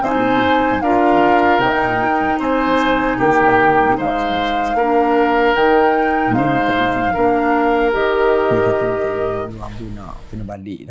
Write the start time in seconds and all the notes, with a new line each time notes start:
0.00 C4 D#4 C5 G#5
0.81 D4 F4 A#4 F5
1.59 D#4 G5
2.38 C4 C5 G#5
3.17 A#3 G4 G5
3.97 G#3 C5 F5
4.74 A#3 D4 A#4
5.54 D#3 D#4 G5
6.31 G#3 C5 F5
7.13 A#3 D4 A#4
7.91 D#3 G4 D#5